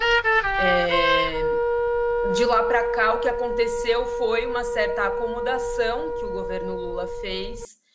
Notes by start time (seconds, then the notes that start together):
0.00 A#4
0.23 A4
0.42 G4
0.89 C5
1.31 A#4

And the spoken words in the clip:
É, de lá para cá, o que aconteceu foi uma certa acomodação que o governo Lula fez